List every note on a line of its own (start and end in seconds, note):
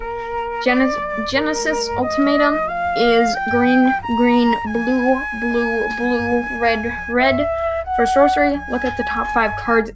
0.00 0.65 A#4
0.65 1.32 D5
1.34 2.01 A#4
2.01 2.68 D#5
2.68 3.33 F5
3.33 4.00 G5
4.02 4.66 A#5
4.66 7.16 G#5
7.17 7.83 E5
7.84 8.50 F#5
8.52 9.85 G#5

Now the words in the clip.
Genesis, Genesis Ultimatum is green, green, blue, blue, blue, red, red. For sorcery, look at the top five cards